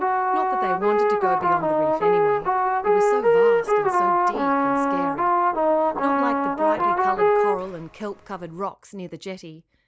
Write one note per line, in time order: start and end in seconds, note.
0.00 0.81 F#4
0.81 1.21 G#4
1.21 1.41 F#4
1.42 1.61 F4
1.61 2.00 D#4
2.00 2.41 G#4
2.45 2.84 F#4
2.84 3.22 G#4
3.22 3.63 A#4
3.67 3.84 G#4
3.84 3.93 F#4
3.93 4.33 F4
4.37 5.17 C#4
5.17 5.54 F4
5.54 5.95 D#4
5.98 6.57 C#4
6.57 6.77 D#4
6.78 6.96 F4
6.96 7.17 F#4
7.17 7.58 G#4